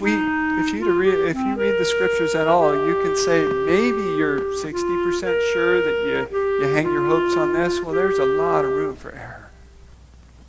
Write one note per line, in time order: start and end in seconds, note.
0.00 0.78 D#4
0.78 1.03 F4
1.03 1.29 G4
1.30 1.56 C4
1.56 2.58 A#4
2.58 4.68 G4
4.71 5.22 F4
5.22 6.27 A#4
6.30 6.81 G4
6.81 7.86 F4
7.89 8.94 G4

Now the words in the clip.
we, if you, read, if you read the scriptures at all, you can say maybe you're 60% sure that you, you hang your hopes on this. Well, there's a lot of room for error.